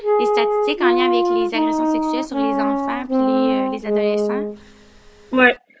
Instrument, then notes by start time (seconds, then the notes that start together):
saxophone
0.00 G#4
0.75 F4
1.50 D#4
2.27 C#4
3.06 C4
3.79 G#3